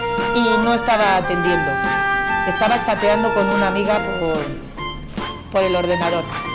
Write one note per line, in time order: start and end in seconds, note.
0.00 0.90 A#4
0.90 1.21 G#4
1.22 3.02 G4
3.02 4.24 A#4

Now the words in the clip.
y no estaba atendiendo. Estaba chateando con una amiga por, por el ordenador.